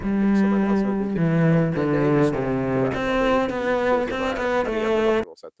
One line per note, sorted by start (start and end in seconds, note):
0.02 1.15 G3
1.15 1.74 E3
1.75 2.33 D3
2.33 2.91 C3
2.94 3.49 C4
3.49 4.07 B3
4.10 4.36 C4
4.36 4.65 B3
4.65 5.23 A3